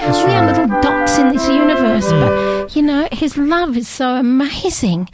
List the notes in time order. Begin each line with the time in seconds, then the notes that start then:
0.00 D4 F4 A4 F5
0.32 C4 E4
0.68 B3 D4 G4 G5
0.99 F5
1.32 C4 E4 C5 E5
1.68 F4
1.99 G3 G4 B4 D5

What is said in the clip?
That's we are. Mm. little dots in this universe, but you know, his love is so amazing.